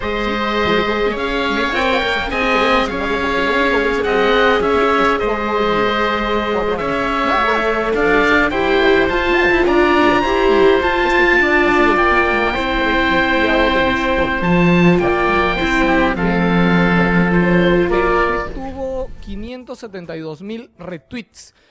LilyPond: <<
  \new Staff \with { instrumentName = "oboe" } { \time 4/4 \tempo 4 = 104 dis''2 f''4 g''4 | gis''4 f''2 fis''4 | e''4 dis''2~ dis''8. e''16~ | e''4.~ e''16 f''4 g''4 a''16~ |
a''8. ais''2 a''4~ a''16~ | a''8. g''2.~ g''16~ | g''4 a''4 g''2 | f''2 c''4 d''4 | }
  \new Staff \with { instrumentName = "oboe" } { \time 4/4 c''2 cis''2 | dis''4 cis''2 dis''4 | cis''4 c''2~ c''8. cis''16~ | cis''4.~ cis''16 d''4 c''4~ c''16~ |
c''8. d''4 c''2 d''16~ | d''4.~ d''16 c''2~ c''16~ | c''2 d''4 c''8 g'8 | a'2. ais'4 | }
  \new Staff \with { instrumentName = "viola" } { \time 4/4 gis'2. ais'4 | gis'1~ | gis'1~ | gis'8. a'2 g'4 f'16~ |
f'4.~ f'16 g'4 f'4~ f'16~ | f'4.~ f'16 e'2~ e'16~ | e'4 f'2 e'4 | c'2 f'2 | }
  \new Staff \with { instrumentName = "cello" } { \time 4/4 gis2 cis'4 c'8 ais8 | c'4 cis'2 c'4 | cis'4 gis2~ gis8. cis'16~ | cis'8. a4 d'4 e'4 f'16~ |
f'8 e'16 d'4 e'4 f'4 d'16~ | d'8. ais4 c'2~ c'16~ | c'4 f4 ais4 c'4 | f2. ais4 | }
>>